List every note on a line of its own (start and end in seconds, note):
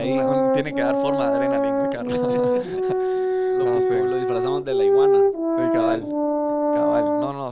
0.00 0.64 C4
0.64 1.97 C#4
1.99 2.65 B3
2.65 4.65 F#4
4.67 5.33 G4
5.33 6.00 E4
6.01 7.33 D4